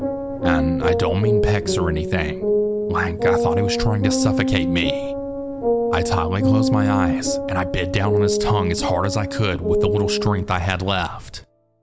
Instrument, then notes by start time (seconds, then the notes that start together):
tuba
0.00 C#4
0.40 C4
0.81 A#3
1.20 G#3
1.65 F#3
2.40 G#3
3.19 A#3
4.01 C4
4.83 C#4
5.61 A#3
6.40 C4
7.24 C#4
8.04 G#3
8.79 C#4
9.62 G#3